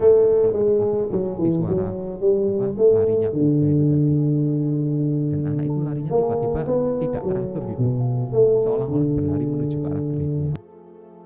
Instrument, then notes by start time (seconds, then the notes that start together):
tuba
0.00 A3
0.52 G#3
1.11 F#3
1.38 E3
1.68 F#3
2.20 G3
2.77 A3
3.32 D3
6.10 A#3
6.66 B3
7.23 F#3
7.78 B2
8.32 A3
8.87 D3